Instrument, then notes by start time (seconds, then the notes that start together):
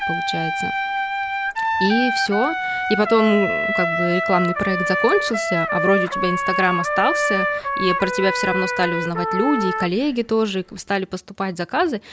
trumpet
0.00 G5
1.55 A5
1.90 G5
2.31 F#5
3.05 E5
4.55 D5
5.32 E5
5.68 D5
6.10 C#5
6.84 D5
7.63 C#5
7.99 B4
9.15 A4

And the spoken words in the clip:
получается и все. И потом как бы рекламный проект закончился, а вроде у тебя Инстаграм остался, и про тебя все равно стали узнавать люди, и коллеги тоже, стали поступать заказы.